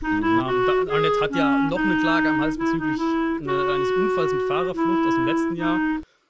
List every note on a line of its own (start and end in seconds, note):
0.02 0.21 D#4
0.21 0.42 E4
0.44 0.86 F#4
0.86 1.29 G#4
1.29 1.72 C#4
1.73 2.56 D#4
2.56 2.78 E4
2.78 2.96 D#4
2.96 3.39 E4
3.45 4.73 F#4
4.73 5.56 E4
5.56 5.99 D#4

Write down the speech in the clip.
Ähm, da, Arnett hat ja noch eine Klage am Hals bezüglich ne, eines Unfalls mit Fahrerflucht aus dem letzten Jahr.